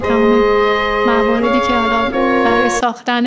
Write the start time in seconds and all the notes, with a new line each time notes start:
0.00 G#3 G#4 C5 D#5
1.40 C#4 C#5 F5
2.09 C4 F4 A#4 C#5
2.49 A#3